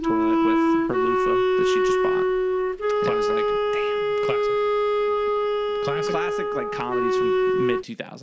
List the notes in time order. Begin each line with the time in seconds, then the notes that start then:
0.00 E4
0.90 F#4
2.78 G#4
6.88 F#4